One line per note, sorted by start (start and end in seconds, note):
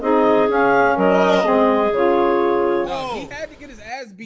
0.00 0.48 C4
0.00 0.48 D#4
0.00 0.95 G#4
0.00 0.48 D#5
0.48 1.43 C#4
0.48 0.96 C#4
0.48 0.98 F5
0.95 1.45 F#3
0.95 1.43 A#4
0.95 1.94 D#5
1.43 1.91 G#3
1.43 1.91 C4
1.43 2.88 G#4
1.91 2.87 C#3
1.91 2.90 F4
1.91 2.90 C#5